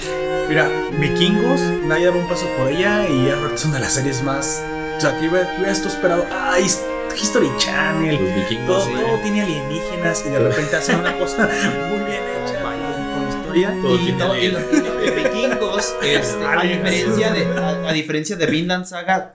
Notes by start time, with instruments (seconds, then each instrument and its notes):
0.00 cello D#3, viola F#4, violin C5 F#5
0.47 violin A#4
0.89 cello F3, viola F4, violin G#4 G#5
1.79 cello A#3, violin A#4 A#5
2.25 viola D#4, violin C5
2.67 cello A#2, viola F4, violin D5 G#5
3.16 violin G5
3.60 cello D#3, viola D#4, violin A#4
5.40 cello D#4
5.82 cello D4
6.29 cello C4, violin C5
6.71 cello A#3
7.18 cello G#3, violin C#5 A#5
7.64 cello G3
8.04 cello G#3, violin C5 G#5
8.53 violin A#4
8.96 violin C5
9.85 viola G#4, violin D#5
10.75 cello C#4, violin C#5 F5
12.11 cello B3
12.55 cello A#3, viola C#4, violin F#5
12.98 cello G#3
13.45 cello F#3, viola F#4, violin A#5
13.90 violin A#4
14.34 cello B3, violin B4 D#5
15.70 cello A#3
16.14 cello G#3, viola G#4
16.58 cello F#3
17.02 cello F3, violin C#5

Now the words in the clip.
Mira, Vikingos, nadie daba un paso por ella y ahorita es una de las series más. O sea, que hubiera, que hubieras tú esperado. Ah, History Channel. Los vikingos. todo, todo tiene alienígenas y de repente hacen una cosa muy bien hecha con, con historia. Todo y, tiene to- y alien. lo, y lo de vikingos, este, a, diferencia de, a, a diferencia de Vinland Saga,